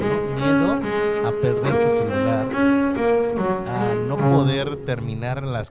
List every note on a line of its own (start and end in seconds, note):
0.00 0.39 G#3
0.39 0.81 C#4
0.82 1.66 G#3
1.69 2.08 A#3
2.08 2.51 C4
2.52 2.94 C#4
2.96 3.37 A#3
3.37 3.79 F#3
3.79 4.19 G#3
4.19 4.61 C#3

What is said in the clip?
¿no? Miedo a perder tu celular, a no poder terminar las